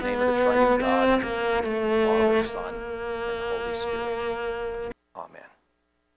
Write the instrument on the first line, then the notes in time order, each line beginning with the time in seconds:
cello
0.00 B3
0.80 C4
1.22 A#3
1.63 A3
2.44 A#3